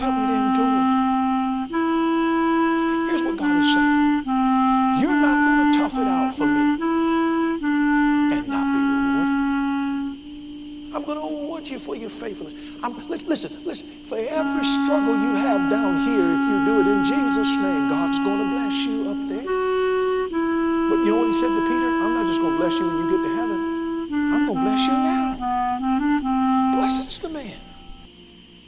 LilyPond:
\new Staff \with { instrumentName = "clarinet" } { \time 4/4 \tempo 4 = 71 c'2 e'2 | d'4 c'4 d'4 c'8 d'8 | e'4 d'4 cis'2 | d'1~ |
d'4 cis'2.~ | cis'2. fis'4 | e'1~ | e'8 d'8 c'4 b8 c'16 d'16 c'4 | }